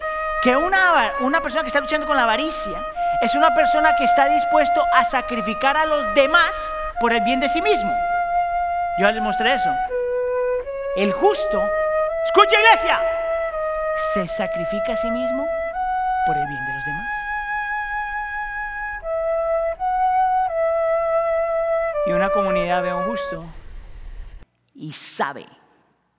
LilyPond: \new Staff \with { instrumentName = "flute" } { \time 4/4 \tempo 4 = 82 dis''4 cis''4 dis''2 | f''2. dis''4~ | dis''4. f''2~ f''8~ | f''8 fis''4 b'4 cis''4 dis''8~ |
dis''8 e''2 dis''4 e''8~ | e''4. fis''4 gis''4.~ | gis''2 e''4 fis''4 | e''2 d''4 cis''4 | }